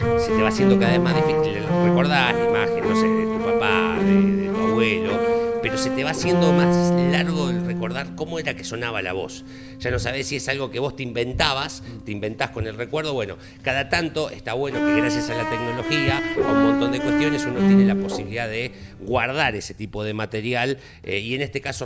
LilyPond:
\new Staff \with { instrumentName = "double bass" } { \time 4/4 \tempo 4 = 106 ais8 a8 g8 f8 dis4 f4 | ais4 a4 ais8 a8 g4 | a4 ais4 c'4 f4~ | f2 c'2~ |
c'1~ | c'1~ | c'2 d'4 dis'4 | e'4 cis'4 d'4 g4 | }